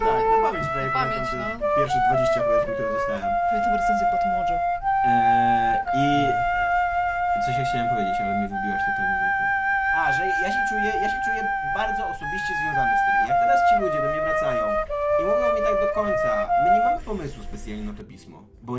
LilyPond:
\new Staff \with { instrumentName = "flute" } { \time 4/4 \tempo 4 = 113 a'4 e''2 d''8 fis''8 | e''8 d''8 cis''4 f''2~ | f''4 g''2 f''4~ | f''1 |
g''1~ | g''2. gis''4 | g''4 f''4 dis''2 | d''2 dis''4 f''4 | }